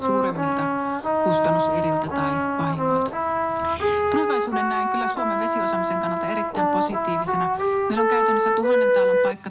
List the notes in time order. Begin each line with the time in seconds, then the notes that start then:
0.00 C4
0.35 C#4
1.03 D#4
2.10 C#4
2.76 C4
3.12 E4
3.80 G#4
4.52 F#4
5.16 E4
6.56 D4
6.92 E4
7.27 F#4
7.59 G4
7.96 A4
8.63 B4